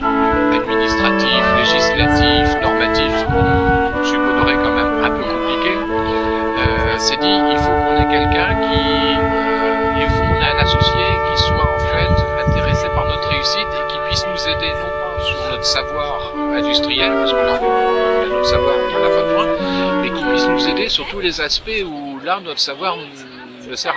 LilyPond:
<<
  \new Staff \with { instrumentName = "flute" } { \time 4/4 \tempo 4 = 92 a'8 b'8 cis''4 d''8 e''8 fis''4 | e''4 fis''4 d''2~ | d''4 cis''2 fis''4~ | fis''4 e''2. |
d''1~ | d''1~ | d''2 e''4 fis''8 e''8 | d''8 cis''8 d''4 cis''4 b'4 | }
  \new Staff \with { instrumentName = "oboe" } { \time 4/4 e'4 a'2.~ | a'8. g'16 fis'2. | b'4 a'2.~ | a'1~ |
a'1~ | a'1~ | a'2 ais'8 b'8 cis''4 | b'2 ais'4 fis'4 | }
  \new Staff \with { instrumentName = "clarinet" } { \time 4/4 cis'8 d'8 e'4 a4 d'4 | e'4 cis'4 d'2 | e'2. d'4~ | d'4 cis'2. |
fis'1~ | fis'1~ | fis'2 g'4 fis'4~ | fis'4 g'8 e'8 cis'8 d'16 e'16 d'4 | }
  \new Staff \with { instrumentName = "bassoon" } { \time 4/4 a,4 a8 g8 fis8 e8 d4 | a4 ais4 b4. a8 | gis4 a4 a,4 d4~ | d4 a2. |
d1~ | d1~ | d4 d'4 cis'8 b8 ais4 | b4 e4 fis4 b,4 | }
>>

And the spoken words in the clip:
administratif, législatif, normatif qu'on qu'on subodorait quand même un peu compliqué. Euh, c'est dit, il faut qu'on ait quelqu'un qui, euh, il faut qu'on ait un associé qui soit en fait intéressé par notre réussite et qui puisse nous aider non pas sur notre savoir industriel, parce que là on, on a notre savoir, on n'en a pas besoin, mais qui puisse nous aider sur tous les aspects où là notre savoir ne sert